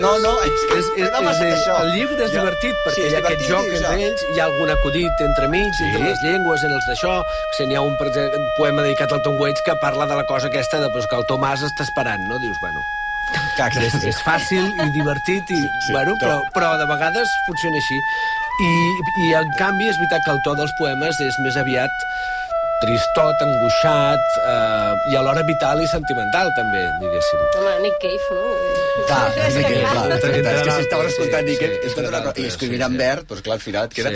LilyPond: \new Staff \with { instrumentName = "clarinet" } { \time 4/4 \tempo 4 = 60 a'4 e''4 d''2 | cis''4 e''8 gis''8 fis''4 dis''4~ | dis''2.~ dis''8 gis''8~ | gis''2.~ gis''8 g''8~ |
g''8 fis''8 g''8 a''4 b''8 a''8 g''8~ | g''8 fis''2 e''4.~ | e''2 fis''4 d''4 | cis''2 b'2 | }